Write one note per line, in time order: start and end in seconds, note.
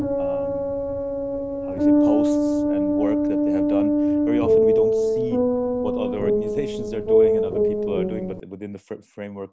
0.00 1.76 C#4
1.77 4.42 D4
4.42 5.30 A3
5.31 6.19 B3
6.20 7.06 G#3
7.06 7.50 A3
7.54 7.94 G#3
7.94 8.38 F#3